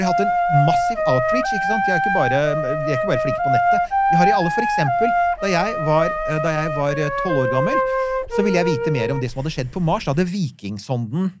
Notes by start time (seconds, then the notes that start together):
0.00 F5
0.95 D#5
1.42 G5
2.42 D#5
3.37 F5
3.90 G5
4.37 G#5
4.86 F5
5.37 D#5
6.86 C#5
7.28 C5
8.29 A#4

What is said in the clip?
de hatt en massiv outreach. ikke sant? De er ikke bare, de er ikke bare flinke på nettet. De har i alle, for eksempel, da jeg var jeg var tolv år gammel, så ville jeg vite mer om det som hadde skjedd på Mars. Da hadde Vikingsonden